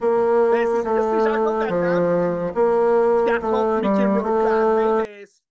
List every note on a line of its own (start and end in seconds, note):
0.00 0.83 A#3
0.83 1.68 A3
1.68 2.53 F3
2.54 3.38 A#3
3.41 3.81 A3
3.81 4.23 G3
4.23 5.05 A3